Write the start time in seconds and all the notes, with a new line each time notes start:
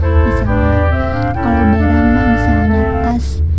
0.00 A3 E4 A4 C5
0.45 B3 D4 G4 D5
0.88 C4 E5
1.11 D4 F5
1.33 C#4 E4 A4 G5
1.77 D4 F5
2.67 A3 C4 E5
2.91 F5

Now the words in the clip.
Misalnya kalau barang mah misalnya tas